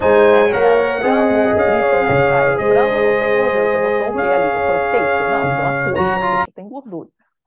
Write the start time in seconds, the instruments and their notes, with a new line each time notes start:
0.00 tuba G#3, trombone D#4, horn C5, trumpet G#5
0.49 tuba A#3, trombone A#4, horn C#5, trumpet F#5
1.02 tuba C4, trombone G#4, horn D#5
1.56 tuba C#4, trumpet F5
1.82 horn C#5
1.91 horn C5
2.06 tuba C#3, horn C#5
2.58 tuba G#3, horn C5, trumpet D#5
4.12 tuba C#4, horn C#5, trumpet F5
5.42 tuba C#3
5.95 tuba F#3, trombone F#4, trumpet A#5
6.21 trombone F4